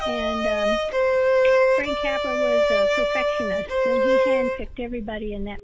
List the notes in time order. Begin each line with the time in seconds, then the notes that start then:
0.00 D#5
0.92 C5
1.84 D5
3.69 C5